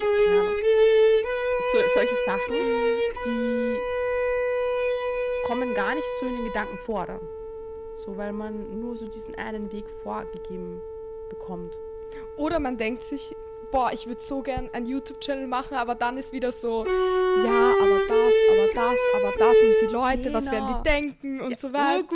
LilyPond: \new Staff \with { instrumentName = "violin" } { \time 4/4 \tempo 4 = 96 gis'4 a'4 b'2 | ais'4 b'2.~ | b'2. a'4~ | a'1~ |
a'1~ | a'1~ | a'2. fis'4 | g'4 a'4 b'4 a'4 | }